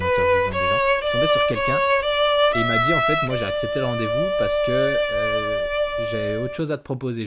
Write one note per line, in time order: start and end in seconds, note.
0.00 0.51 B4
0.52 1.01 C#5
1.01 1.52 D5
1.54 2.02 C#5
2.02 2.52 D5
2.52 3.29 E5
3.29 6.60 D5